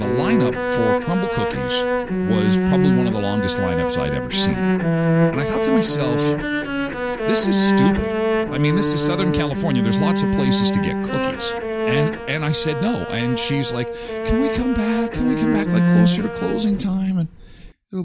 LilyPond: \new Staff \with { instrumentName = "cello" } { \time 4/4 \tempo 4 = 115 b,4 b4 ais4 b4 | fis2 b2~ | b16 g8 fis8 e4 a4 d8.~ | d16 d'8 cis'8 b8 a8 g4 a8.~ |
a16 d2 g4.~ g16~ | g4~ g16 c'8 ais8 a4 ais8.~ | ais2. a4 | ais4 dis4 f4 ais4 | }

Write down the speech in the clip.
the lineup for Crumbl cookies was probably one of the longest lineups I'd ever seen. And I thought to myself, "This is stupid." I mean, this is Southern California. There's lots of places to get cookies. And and I said no. And she's like, "Can we come back? Can we come back like closer to closing time?" And It'll